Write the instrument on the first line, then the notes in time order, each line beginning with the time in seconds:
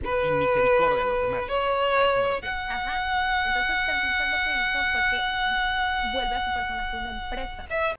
violin
0.04 B4
1.48 C#5
2.42 F#5
7.70 E5